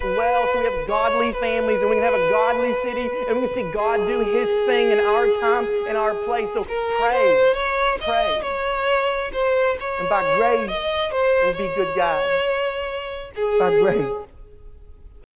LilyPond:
\new Staff \with { instrumentName = "violin" } { \time 4/4 \tempo 4 = 135 b'2 cis''4 b'4~ | b'1~ | b'8 gis'2.~ gis'8~ | gis'2. ais'4 |
c''4 cis''4 dis''4 cis''4~ | cis''4 c''4 cis''2 | dis''4 c''4 cis''2~ | cis''2 gis'2 | }